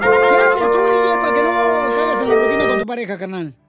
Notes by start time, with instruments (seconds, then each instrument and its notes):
0.00 tuba A3, trombone F4, horn C5, trumpet F5
0.56 tuba A#3, horn A#4, trumpet D5
2.25 tuba A3, trombone G4, trumpet D#5
2.58 tuba G3